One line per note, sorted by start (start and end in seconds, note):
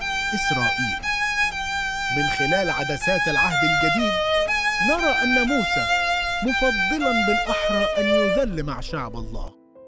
0.00 0.99 G5
1.03 1.51 G#5
1.51 3.00 G5
3.00 3.50 G#5
3.50 3.98 F5
3.98 4.47 D#5
4.47 4.97 G#5
4.99 5.47 G5
5.47 6.46 F5
6.47 6.96 G5
7.00 7.46 F5
7.46 7.94 D#5
7.94 8.44 D5